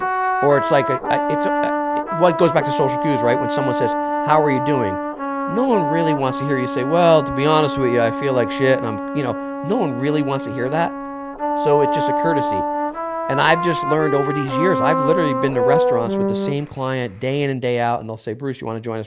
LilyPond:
\new Staff \with { instrumentName = "trombone" } { \time 4/4 \tempo 4 = 116 fis'4 e'4 d'2 | e'4 d'2.~ | d'2 cis'4 d'4 | cis'1~ |
cis'1~ | cis'2 d'2~ | d'4 e'4 f'4 g'4 | c'2 b4 g4 | }